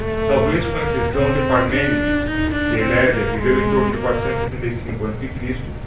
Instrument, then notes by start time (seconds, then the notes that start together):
cello
0.00 A3
0.57 A#3
1.13 C4
1.71 D4
2.27 D#4
2.51 D4
2.79 C4
3.10 A#3
3.38 G#3
3.94 A#3